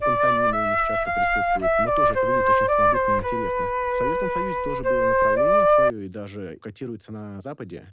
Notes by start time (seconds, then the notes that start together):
0.00 D5
0.52 E5
1.05 F5
1.61 E5
1.86 D5
2.15 C5
2.68 D5
2.93 C5
3.22 B4
4.83 C5
5.36 D5